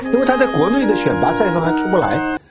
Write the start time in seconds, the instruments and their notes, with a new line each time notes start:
0.00 tuba C4, saxophone G#4, oboe D#5, clarinet G#5
0.79 tuba D4, saxophone F4, oboe A#4
1.60 saxophone D#4, tuba D#4, clarinet F#5
2.01 oboe C5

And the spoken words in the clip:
因为他在国内的选拔赛上还出不来。